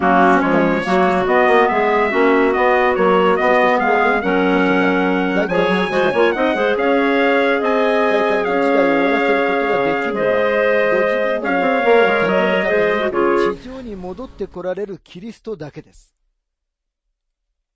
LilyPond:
<<
  \new Staff \with { instrumentName = "trumpet" } { \time 4/4 \tempo 4 = 142 fis'4 cis''2 dis''4 | e''2 dis''4 cis''4 | dis''4 f''4 fis''2~ | fis''4 gis''2 fis''4 |
f''2 gis''2 | f''1 | dis''2. f''4~ | f''4 dis''2 cis''4 | }
  \new Staff \with { instrumentName = "clarinet" } { \time 4/4 cis'2 fis'2 | gis'4 fis'2.~ | fis'4 gis'4 ais'2~ | ais'4 cis''4 c''8 cis''8 dis''8 c''8 |
cis''2 dis''2 | cis''1 | c''2. cis''4~ | cis''2 c''4 gis'4 | }
  \new Staff \with { instrumentName = "clarinet" } { \time 4/4 ais4 gis4 ais4 b4~ | b4 cis'4 b4 fis4 | b2 cis'2~ | cis'4 gis'4 fis'8 f'8 dis'8 gis'8~ |
gis'1~ | gis'1~ | gis'1 | ais'2 gis'8. fis'16 f'4 | }
  \new Staff \with { instrumentName = "bassoon" } { \time 4/4 fis4 f4 fis4 b8 ais8 | gis4 ais4 b4 ais4 | b4 gis4 fis2~ | fis4 f8 fis8 gis8 ais8 c'8 gis8 |
cis'2 c'2 | cis'2. cis4 | gis2. cis'8 c'8 | ais8 gis8 fis4 gis4 cis4 | }
>>